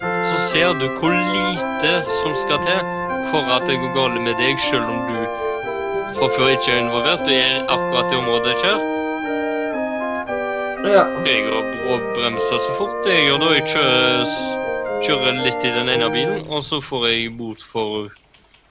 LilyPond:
<<
  \new Staff \with { instrumentName = "trumpet" } { \time 4/4 \tempo 4 = 117 f''4 e''4 f''4 g''4 | a''2 g''4 a''4~ | a''2 g''2 | f''8 g''2~ g''8 a''4 |
d''4 g''2 gis''4 | g''4 dis''2.~ | dis''4 d''4 g''2~ | g''4 f''2 g''4 | }
  \new Staff \with { instrumentName = "horn" } { \time 4/4 c''2~ c''8 b'8 c''4~ | c''1~ | c''4 d''2 g'4 | c''4 d''4 c''2 |
ais'2 dis''2 | d''4 c''2 ais'4 | c''4 ais'2. | c''2 ais'2 | }
  \new Staff \with { instrumentName = "trombone" } { \time 4/4 a'4 g'4 f'4 e'4 | f'2~ f'16 e'8. f'4~ | f'2. e'4 | f'2 e'4 f'4~ |
f'4 dis'4 ais'4 dis'8 f'8 | g'1 | f'2 dis'2~ | dis'2 d'4 ais4 | }
  \new Staff \with { instrumentName = "tuba" } { \time 4/4 f4 c'4 d'4 c'8 ais8 | a8 g8 f4 c'4 f4 | f'8 e'8 d'8 c'8 ais8 a8 ais8 g8 | a4 ais4 c'4 f4 |
ais4 dis'4 d'4 c'4 | b4 c'2 g4 | a4 ais4 dis4 dis'8 d'8 | c'8 ais8 gis4 ais4 dis4 | }
>>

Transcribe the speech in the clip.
så ser du hvor lite som skal til for at det går galt med deg, selv om du fra før ikke er involvert. Du er akkurat i området det skjer. Ja. Jeg går bråbremser så fort jeg gjør da. Jeg kjører, kjører litt i den ene bilen, og så får jeg bot for